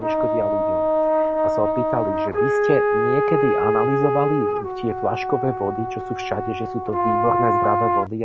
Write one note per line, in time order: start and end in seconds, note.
0.00 2.31 D#4
2.34 4.63 G#4
4.63 6.92 F#4
6.92 8.07 F4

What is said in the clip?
neškodia ľuďom. A sa opýtali, že by ste niekedy analyzovali tie flaškové vody, čo sú všade, že sú to výborné zdravé vody